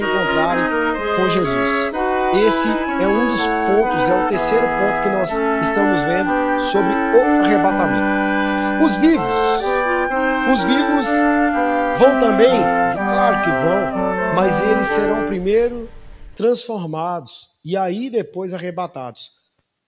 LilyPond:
<<
  \new Staff \with { instrumentName = "flute" } { \time 4/4 \tempo 4 = 125 dis''2. e''4 | fis''4 gis''2 fis''4~ | fis''4 e''2. | fis''4 g''2 fis''4 |
g''2. fis''4 | g''2. f''4~ | f''4 e''4 f''4 d''4 | e''4 d''8 c''8 b'4 a'4 | }
  \new Staff \with { instrumentName = "oboe" } { \time 4/4 ais'4 gis'8 ais'8 c''4 cis''4 | b'2 cis''2 | b'8 a'8 gis'2 a'4~ | a'4 g'4 a'2 |
b'2. c''4 | d''4 c''4 ais'8 a'4. | g'2 a'4 g'4~ | g'4 a'4 g'2 | }
  \new Staff \with { instrumentName = "clarinet" } { \time 4/4 fis'8 f'8 dis'4 gis'2 | fis'4 e'2. | dis'4 b2 cis'4 | d'2 e'4 d'4~ |
d'2. a'4 | g'8 f'8 dis'4 e'4 d'4~ | d'4 c'2 b4 | c'4. a8 b8 c'8 d'4 | }
  \new Staff \with { instrumentName = "bassoon" } { \time 4/4 dis'8 cis'8 c'8 ais8 gis4 cis'4 | dis'4 e'8 dis'8 cis'8 b8 a4 | b4 e2 a4 | d'4 b4 cis'4 d'4 |
g2. a4 | b4 c'4 cis'4 d'4 | b4 c'4 f4 g4 | c4 fis4 g4 d4 | }
>>